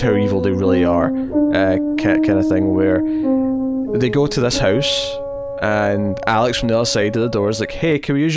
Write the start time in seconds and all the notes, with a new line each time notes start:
0.00 B3
0.63 C4
1.31 D4
1.96 D#4
3.23 C4
3.86 G#3
4.52 C#4